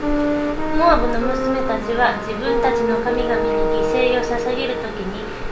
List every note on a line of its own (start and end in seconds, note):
0.00 0.56 D4
0.56 1.17 D#4
1.20 1.80 C4
1.80 2.41 G#3
2.44 3.04 A#3
3.04 4.87 D#3